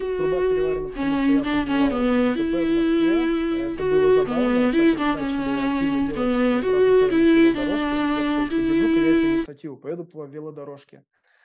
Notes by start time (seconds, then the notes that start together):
0.00 F#4
0.96 C#4
1.43 D4
1.66 C#4
1.90 B3
2.35 E4
3.78 F#4
4.26 B3
4.73 E4
4.97 D4
5.17 C#4
6.16 B3
6.62 F#4
7.10 E4
7.54 D4
8.50 E4